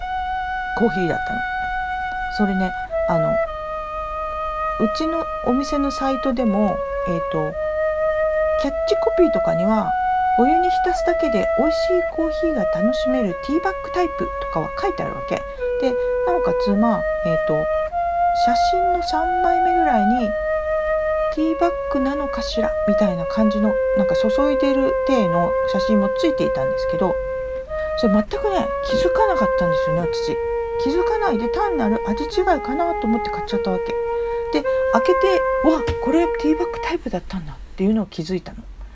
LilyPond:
\new Staff \with { instrumentName = "flute" } { \time 4/4 \tempo 4 = 52 fis''2~ fis''8 e''8 dis''4~ | dis''4. cis''4 dis''4 e''8~ | e''8 fis''4 e''4 dis''4 cis''8~ | cis''4. b'4 dis''4 f''8~ |
f''8 fis''4 dis''4 cis''4 dis''8 | cis''8 c''2.~ c''8 | dis''8 cis''8 c''4 ais'2 | gis'4 ais'4 c''4 ais'4 | }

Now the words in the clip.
コーヒーだったの。それねあのうちのお店のサイトでも、えーと、キャッチコピーとかにはお湯に浸すだけで美味しいコーヒーが楽しめるティーバッグタイプとかは書いてあるわけでなおかつまあえっ、ー、と 写真の3枚目ぐらいに ティーバッグなのかしら？みたいな感じのなんか注いでる体の写真もついていたんですけどそれ全くね気づかなかったんですよね私。気づかないで単なる味違いかなと思って買っちゃったわけ。で開けてわこれティーバッグタイプだったんだっていうのを気づいたの。